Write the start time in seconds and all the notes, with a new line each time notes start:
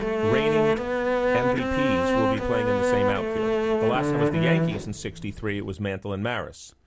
0.00 A3
0.77 B3
1.58 C4
2.38 B3
3.16 A3
3.93 D3
4.32 E3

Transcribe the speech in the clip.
reigning MVPs will be playing in the same outfield. The last time was the Yankees in '63. It was Mantle and Maris.